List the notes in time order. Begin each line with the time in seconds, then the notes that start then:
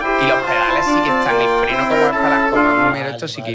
0.00 E4 G4 C5 G5
0.42 F4 A5
0.66 E4
0.85 D4 D5
1.05 C4
1.27 A#3 G5
1.68 C4 E4 C5
1.91 A#4
2.11 C#4 A4 A5
2.51 D4 F4 F5